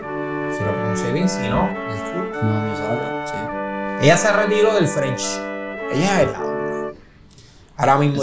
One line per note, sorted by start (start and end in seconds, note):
0.00 0.58 D3
0.00 1.72 D4
0.00 0.58 F#4
0.00 1.16 D5
0.58 1.16 F#3
0.58 1.16 A4
1.18 1.75 G3
1.18 1.72 B4
1.18 2.32 E5
1.72 2.33 A3
1.72 2.29 C#4
1.72 3.46 A4
2.32 3.49 D3
2.32 5.78 D4
2.32 3.47 F#5
3.47 5.77 G3
3.47 5.77 B4
3.47 5.20 D5
5.22 6.37 E5
5.77 6.35 A3
5.77 6.35 C#4
5.77 6.06 A4
6.07 6.33 G4
6.33 6.94 D3
6.33 6.92 A3
6.33 6.91 F#4
6.33 6.96 D5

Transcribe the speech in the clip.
Si lo pronuncié bien, si no, me disculpo. No, mi Osaka, sí. Ella se retiró del French. Ella es la dura. Ahora mismo.